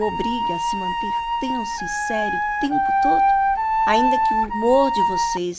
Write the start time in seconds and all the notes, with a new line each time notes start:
0.00 A#5
1.77 G#5
2.69 G5
3.56 A5
4.49 A#5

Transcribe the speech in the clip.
obriga a se manter tenso e sério o tempo todo? Ainda que o humor de vocês